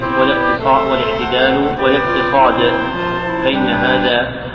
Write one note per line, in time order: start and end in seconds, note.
0.00 0.29 C4
0.00 0.59 E4
0.00 0.59 G4
0.00 0.29 C5
0.29 0.57 B3
0.29 0.59 D5
0.57 1.75 A3
0.57 1.76 A4
0.57 1.76 C5
0.57 1.19 E5
1.19 1.77 F#5
1.76 2.35 B3
1.76 2.04 G4
1.76 2.36 D5
1.76 2.92 G5
2.04 2.33 F4
2.35 2.92 C4
2.35 2.92 E4
2.35 3.53 C5
2.92 3.50 F3
2.92 3.21 F4
2.92 3.50 A5
3.24 3.52 E4
3.50 4.09 G3
3.50 4.10 D4
3.50 4.11 B4
3.50 4.11 G5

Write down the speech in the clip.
والاقتصاد والاعتدال والاقتصاد فإن هذا